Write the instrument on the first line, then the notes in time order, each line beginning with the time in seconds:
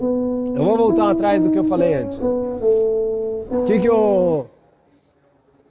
tuba
0.00 B3
0.88 E4
1.28 D#4
1.75 C#4
2.21 B3
2.60 A3
3.50 B3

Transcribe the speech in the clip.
eu vou voltar atrás do que eu falei antes. O que que eu...